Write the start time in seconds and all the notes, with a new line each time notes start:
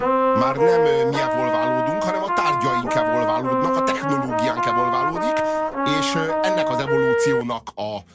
0.00 C4
0.56 A#3
1.14 D#4
2.27 F4
2.86 D#4
3.43 C4
3.99 C#4
4.29 D#4
4.56 F4
5.15 D#4
5.72 C#4
6.27 D#4
6.86 A#4